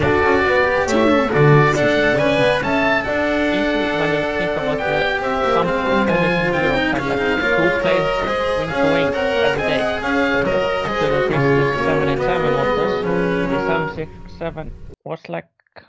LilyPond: <<
  \new Staff \with { instrumentName = "oboe" } { \time 4/4 \tempo 4 = 138 d''2 e''4 d''4 | fis''4 gis''4 a''4 fis''4~ | fis''2. g''4 | e''4 f''4 gis''4 g''4 |
f''2 dis''2 | f''4 fis''4 gis''8 fis''8 f''4 | dis''2 cis''2 | dis''2 b'4 ais'4 | }
  \new Staff \with { instrumentName = "horn" } { \time 4/4 a'4 b'4 cis''4 a'4 | d''2 e''4 d''4~ | d''1 | c''1 |
gis'4 cis''2 c''4 | cis''2 dis''4 cis''4~ | cis''4 c''4 gis'4 fis'4~ | fis'4 gis'2 fis'4 | }
  \new Staff \with { instrumentName = "cello" } { \time 4/4 fis'4. g'4 a'8 fis'4 | a'4 b'4 a'2~ | a'2. g'4~ | g'4 c'4 f'4. dis'8 |
cis'8 dis'8 f'4 ais'4 gis'4~ | gis'4 ais'4 gis'2 | ais'4 gis'8 fis'8 f'4 cis'4 | b2 cis'2 | }
  \new Staff \with { instrumentName = "double bass" } { \time 4/4 d'8 cis'8 b4 a4 d4 | d'4 cis'8 b8 cis'4 d'4~ | d'2~ d'8 c'8 b4 | c'8 ais8 gis8 g8 f4 c'4 |
cis'8 c'8 ais8 gis8 fis4 gis4 | cis'4 c'8 ais8 c'4 cis'4 | fis4 gis4 cis4 ais4 | b8 ais8 gis8 fis8 f4 fis4 | }
>>